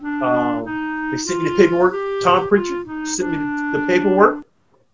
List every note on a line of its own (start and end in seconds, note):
0.00 0.63 D4
0.63 1.24 D#4
1.24 1.87 F4
1.89 2.52 G4
2.53 2.84 F4
2.84 3.16 D#4
3.18 4.42 D4